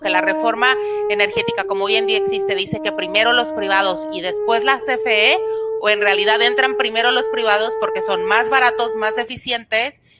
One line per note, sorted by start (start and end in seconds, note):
0.01 0.53 D#4
0.53 1.32 G#4
1.32 1.59 A#4
1.59 2.65 G4
2.65 4.24 D#4
4.24 4.77 G#4
4.79 5.84 A4
5.84 6.90 G#4
6.90 9.28 A4